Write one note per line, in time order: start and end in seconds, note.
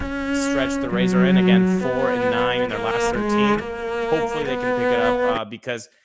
0.00 0.88 C#4
0.91 1.80 F#3
1.80 2.69 B3
2.69 3.14 A#3
3.14 3.59 G#3
3.59 4.45 A#3
4.45 5.35 B3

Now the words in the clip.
stretch the Rays are in. Again, four and nine in their last thirteen. Hopefully they can pick it up uh, because